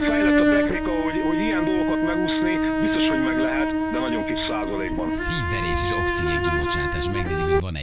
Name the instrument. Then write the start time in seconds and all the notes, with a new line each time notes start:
cello
0.00 D4
0.72 D#4
5.18 F4
7.26 G4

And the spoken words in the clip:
fejlett a technika, hogy, hogy ilyen dolgokat megúszni, biztos, hogy meg lehet, de nagyon kis százalékban. szívverés és oxigén kibocsátás. Megnézik, hogy van-e